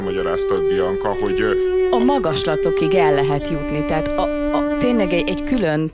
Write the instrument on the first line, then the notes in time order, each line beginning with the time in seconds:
viola
0.00 G4
1.11 F#4
2.25 G4
3.38 D4